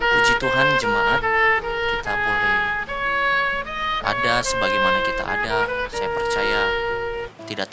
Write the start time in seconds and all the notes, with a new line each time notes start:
0.00 A#4
0.41 C5
0.82 A#4
1.21 A4
1.62 A#4
2.05 G#4
2.87 C#5
3.65 D#5
4.03 C#5
4.44 C5
5.26 G#4
5.49 A#4
5.67 B4
5.92 A#4